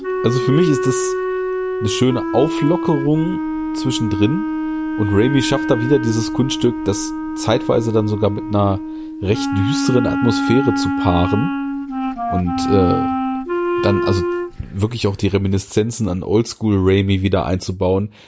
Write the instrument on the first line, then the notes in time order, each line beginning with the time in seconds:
clarinet
0.00 F#4
2.05 E4
3.10 D#4
9.30 C#4
11.88 C4
12.15 A#3
12.43 C4
13.45 F4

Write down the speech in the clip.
ist, also für mich ist das eine schöne Auflockerung zwischendrin und Raimi schafft da wieder dieses Kunststück, das zeitweise dann sogar mit einer recht düsteren Atmosphäre zu paaren und äh, dann also wirklich auch die Reminiszenzen an Oldschool Raimi wieder einzubauen.